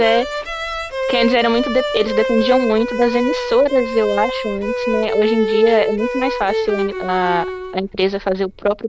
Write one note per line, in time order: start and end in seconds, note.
0.00 0.20 C5
0.20 0.43 D5
0.45 0.90 E5
0.90 1.36 C5
1.38 2.05 D5
2.05 2.74 C5
2.74 3.66 B4
3.66 4.59 C5
4.61 5.06 B4
5.06 5.97 A4
5.97 6.43 B4
6.47 6.67 A4
6.67 6.90 G4
6.91 7.83 F#4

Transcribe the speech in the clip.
é. Porque antes era muito. de- Eles dependiam muito das emissoras, eu acho, antes, né? Hoje em dia é muito mais fácil a, a empresa fazer o próprio